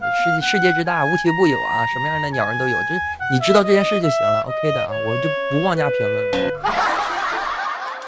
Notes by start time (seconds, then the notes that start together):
0.00 F5
0.40 F#5
0.85 G#5
1.25 A#5
2.31 G#5
3.19 F#5
3.39 E5
3.61 D#5
4.02 E5
4.45 D#5
4.89 C#5
5.74 B4